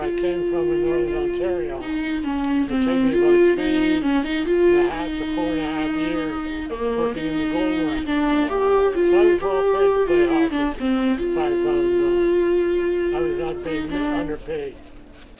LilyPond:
\new Staff \with { instrumentName = "viola" } { \time 4/4 \tempo 4 = 134 f'1 | dis'4 cis'4 c'4 f'4 | dis'4 cis'8 dis'8 f'4 dis'4~ | dis'2. ais4 |
dis'2 d'4 g'4 | f'4 g'4. f'8 e'8 d'8 | c'4 f'2.~ | f'2~ f'8 dis'8 d'4 | }